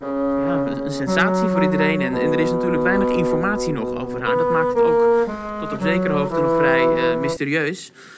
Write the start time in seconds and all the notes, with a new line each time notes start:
0.00 C#3
1.05 F#3
2.10 B2
4.23 B3
4.74 A#3
5.26 G#3
5.79 F#3
6.29 E3